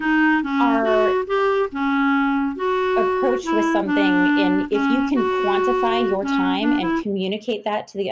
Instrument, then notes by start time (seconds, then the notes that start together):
clarinet
0.00 D#4
0.43 C#4
0.82 F#4
1.27 G4
1.72 C#4
2.56 F#4
3.43 E4
3.84 D4
4.70 C#4
5.13 F#4
6.20 C#4
6.59 D4
6.80 E4